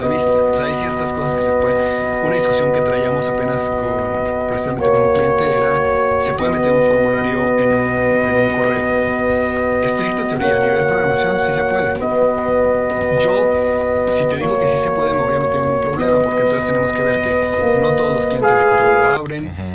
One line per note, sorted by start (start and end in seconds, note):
0.00 4.78 B3
0.00 18.40 F#4
0.00 4.78 B4
0.00 4.80 D#5
4.78 6.38 A#3
4.78 6.38 C#5
6.38 10.39 B3
6.38 10.40 B4
6.38 10.38 D#5
10.38 11.99 A#3
10.38 11.99 C#5
10.38 11.99 F#5
11.99 14.38 B3
11.99 14.39 B4
11.99 14.40 D#5
14.38 15.97 A#3
14.38 16.00 C#5
14.38 15.99 C#5
15.97 17.57 B3
15.97 19.17 B4
15.97 18.39 D#5
17.61 18.38 A#3
18.38 19.17 G#3
18.38 19.17 G#4
18.38 19.17 F5